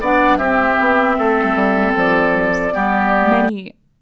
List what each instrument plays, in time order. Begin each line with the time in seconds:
0.00 bassoon B3, clarinet D4, oboe D5, flute F#5
0.37 bassoon C4, clarinet C4, oboe G4, flute E5
0.80 bassoon B3
1.18 bassoon A3, oboe A4
1.55 bassoon G3
1.95 bassoon F3, flute D5
2.72 bassoon G3, clarinet B3, oboe G4